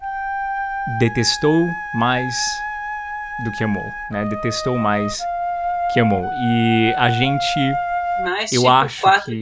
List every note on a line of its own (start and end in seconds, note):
0.00 1.02 G5
1.02 4.11 G#5
4.11 5.14 D#5
5.18 6.20 F5
6.20 7.24 F#5
7.24 8.27 F5